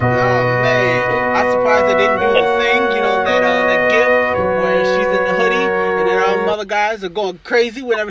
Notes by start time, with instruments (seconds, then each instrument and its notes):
0.00 tuba B2, trombone F#4, horn B4, trumpet D#5
1.09 tuba B3
1.67 trumpet E5
2.17 tuba A#3, horn C#5, trumpet F#5
3.25 tuba B3, trumpet D#5
3.82 horn B4
4.34 tuba F#3, trumpet C#5
5.45 horn A#4